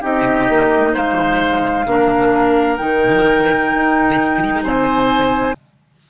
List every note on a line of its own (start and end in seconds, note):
0.00 0.48 C4
0.00 1.85 D#4
0.00 0.92 G4
0.00 0.95 D#5
0.48 0.94 A#3
0.92 1.86 G#3
0.92 1.84 C5
0.92 2.76 F5
1.86 2.78 A#3
1.86 2.77 D4
1.86 4.63 A#4
2.76 3.72 D#3
2.76 5.54 D#4
2.76 4.61 G5
3.73 4.64 D#4
4.63 5.54 C4
4.63 5.54 C5
4.63 5.54 G#5